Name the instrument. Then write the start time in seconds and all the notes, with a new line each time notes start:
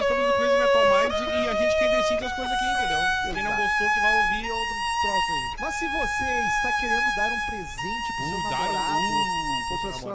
violin
0.00 C#5
1.09 D#5
2.22 F#5
3.34 G#5
4.43 A#5
5.57 G#5
7.77 A#5